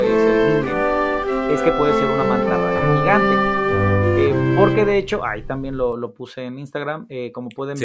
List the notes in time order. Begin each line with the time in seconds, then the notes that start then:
0.00 A3 E4 A4 C5
0.61 B3 D4 G4 D5
1.23 C4 E5
1.55 B3
1.86 A3 A4
2.17 G3
2.45 F3 D5
2.79 D3
3.09 G3 G4
3.67 G2 B3
4.02 F4
4.26 C3 G3 E4 C5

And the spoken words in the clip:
es el Ningen, es que puede ser una mantarraya gigante. Eh, porque de hecho, ahí también lo, lo puse en Instagram, eh, como pueden Sí,